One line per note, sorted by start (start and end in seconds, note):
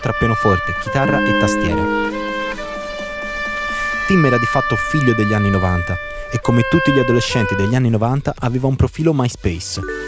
0.00 0.85 D5
0.85 1.70 C5
1.70 2.12 A#4
2.12 2.54 C5
2.57 6.42 D5
6.43 7.29 C5
7.29 7.72 B4